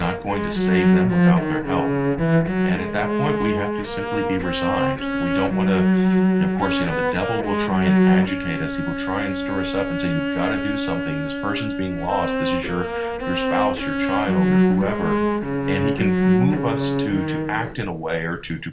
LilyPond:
\new Staff \with { instrumentName = "cello" } { \time 4/4 \tempo 4 = 109 ais8 gis8 fis4 f8 dis8 cis4 | e8 fis8 gis2 ais4 | c'4 cis'4 fis2 | cis'8 b8 ais8 gis8 fis4 cis'4~ |
cis'1~ | cis'2 c'4 ais4 | c'4 cis'4 fis4 gis4 | cis4 fis4 cis4 dis4 | }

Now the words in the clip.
not going to save them without their help. And at that point, we have to simply be resigned. We don't want to, Know, of course, you know, the devil will try and agitate us. He will try and stir us up and say, You've got to do something. This person's being lost. This is your your spouse, your child, or whoever. And he can move us to to act in a way or to to